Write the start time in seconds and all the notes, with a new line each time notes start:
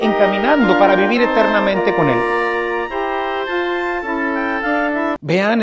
0.00 D#4 G4 A#4 D#5
0.58 D4 F4 F5
0.85 G5
1.13 C4 D#4 C5 A5
1.71 A#3 F4 D5 A#5
2.89 E4 G4 C5
3.45 F4 A5
4.01 C#4 E4 A4
4.34 G5
4.61 D4 F5
4.92 E4 E5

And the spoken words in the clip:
encaminando para vivir eternamente con Él. Vean,